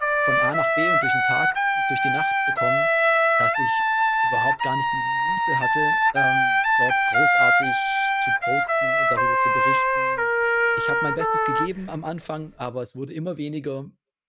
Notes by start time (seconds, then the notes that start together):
0.00 D5
0.52 E5
1.02 F#5
1.55 G5
2.56 E5
3.54 A5
4.59 A#5
5.61 A5
6.15 G5
6.64 A5
6.89 G5
7.14 F5
7.62 G5
8.41 F5
8.67 E5
9.16 C5
10.17 A#4
11.19 A4